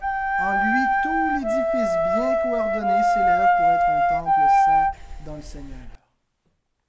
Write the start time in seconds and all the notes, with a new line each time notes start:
0.00 G5
1.41 E5
2.80 F5
4.24 G5